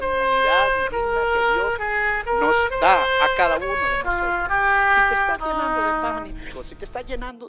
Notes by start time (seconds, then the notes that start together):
0.00 C5
0.92 A#4
1.78 G#4
2.26 A#4
2.70 C5
3.60 C#5
4.04 F4
4.49 G4
5.38 D#4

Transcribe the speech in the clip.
inmunidad divina que Dios nos da a cada uno de nosotros. Si te estás llenando de pánico, si te estás llenando